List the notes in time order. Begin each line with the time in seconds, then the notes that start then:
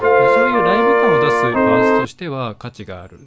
0.00 A3 F4 C5 F5
0.50 A#3 A#4 D5
1.52 C4 D#4 A4 C5